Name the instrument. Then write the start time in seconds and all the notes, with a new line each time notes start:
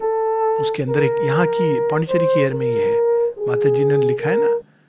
horn
0.00 A4
0.86 A#4
2.07 C5
2.50 A#4
3.36 G#4
4.19 A#4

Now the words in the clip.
उसके अंदर एक, यहाँ की पांडिचेरी की एयर में ये है। माता जी ने लिखा है ना